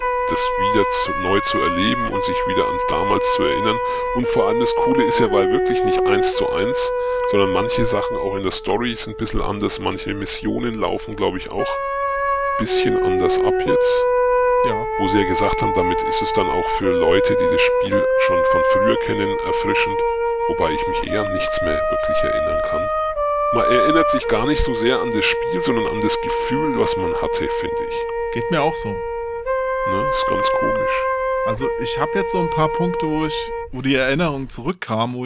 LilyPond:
\new Staff \with { instrumentName = "flute" } { \time 4/4 \tempo 4 = 57 b'4 cis''4 b'2 | ais'4 fis'4 b'2 | a'2. cis''4 | fis'4 b'4 a'2 |
b'4 c''4 ais'2 | dis''2 d''4 ais'4~ | ais'1 | c''2 ais'2 | }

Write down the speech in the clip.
das wieder zu, neu zu erleben und sich wieder an damals zu erinnern. Und vor allem das Coole ist ja, weil wirklich nicht eins zu eins, sondern manche Sachen auch in der Story sind ein bisschen anders, manche Missionen laufen, glaube ich, auch bisschen anders ab jetzt Ja, wo sie ja gesagt haben, damit ist es dann auch für Leute, die das Spiel schon von früher kennen, erfrischend, wobei ich mich eher an nichts mehr wirklich erinnern kann. Man erinnert sich gar nicht so sehr an das Spiel, sondern an das Gefühl, was man hatte, finde ich. geht mir auch so. Ne, ist ganz komisch. Also ich habe jetzt so ein paar Punkte, wo ich, wo die Erinnerung zurückkam, wo